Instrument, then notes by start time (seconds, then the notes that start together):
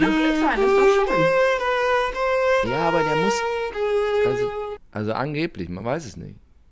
violin
0.00 D#4
0.55 G4
1.06 C5
1.58 B4
2.14 C5
2.65 A#4
3.73 G#4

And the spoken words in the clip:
glücklich sein, das ist doch schön. Ja, aber der muss, also, also angeblich, man weiß es nicht.